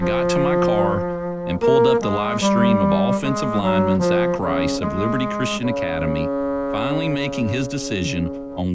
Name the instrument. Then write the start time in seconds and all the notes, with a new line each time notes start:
bassoon
0.00 F3
1.60 A#3
2.00 G#3
2.40 G3
3.22 G#3
3.62 F#3
3.98 F3
4.40 C#3
4.80 G#3
5.60 C#3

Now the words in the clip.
got to my car and pulled up the live stream of offensive lineman Zach Rice of Liberty Christian Academy finally making his decision on